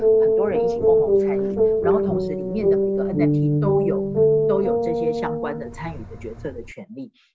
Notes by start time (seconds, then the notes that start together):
0.00 A3
0.53 A#3
0.80 A3
1.06 G3
1.56 A3
1.82 G3
2.09 F#3
2.61 G3
3.13 D3
3.64 G3
4.14 A3
4.64 A#3